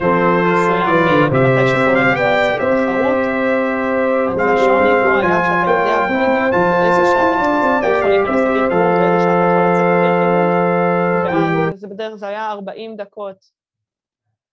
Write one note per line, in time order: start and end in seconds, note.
0.00 0.86 F3
0.00 0.44 C4
0.00 0.87 A4
0.00 0.85 C5
0.44 1.31 F4
0.85 1.08 E3
0.85 1.29 B4
0.85 1.29 D5
1.08 1.29 D3
1.29 1.74 C3
1.29 4.36 G4
1.29 2.16 C5
1.29 1.95 E5
1.74 2.14 C4
1.95 2.15 F5
2.14 2.58 B3
2.14 2.61 D5
2.14 2.59 G5
2.59 4.33 C4
2.59 5.65 C5
2.59 4.33 E5
4.35 4.57 G#3
4.35 5.22 C4
4.35 5.22 F5
4.58 4.78 G3
4.78 5.00 G#3
5.02 5.22 G3
5.22 5.65 F3
5.22 6.09 F4
5.22 5.65 G#5
5.65 6.08 A#3
5.65 6.08 C#5
5.65 6.51 G5
6.08 6.51 C4
6.08 6.51 E4
6.08 7.37 C5
6.51 6.96 F3
6.51 7.82 F4
6.51 7.81 A5
6.96 7.17 F4
7.19 7.39 E4
7.37 7.61 D4
7.37 8.24 D5
7.62 7.82 C4
7.81 8.04 A#3
7.81 8.70 G4
7.81 8.01 G5
8.01 8.26 G3
8.01 8.23 F5
8.25 8.70 C4
8.25 11.52 C5
8.25 8.69 E5
8.69 11.29 F3
8.69 11.31 A4
8.69 11.27 F5
11.27 11.72 E3
11.27 11.72 G4
11.27 11.70 G5
11.54 11.72 A#4